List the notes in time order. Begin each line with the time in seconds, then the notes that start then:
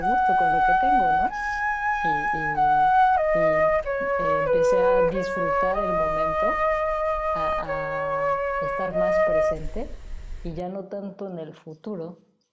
0.00 F#5
1.29 G#5
2.55 F#5
3.17 D#5
3.84 C#5
4.46 B4
5.13 C#5
5.73 D#5
7.66 C#5
8.91 D#5